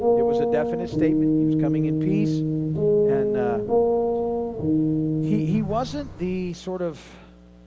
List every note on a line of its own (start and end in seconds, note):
0.00 0.91 A#3
0.92 2.74 D#3
2.76 3.67 G#3
3.67 4.58 A#3
4.59 5.50 D#3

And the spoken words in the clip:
it was a definite statement. He was coming in peace. And uh, he, he wasn't the sort of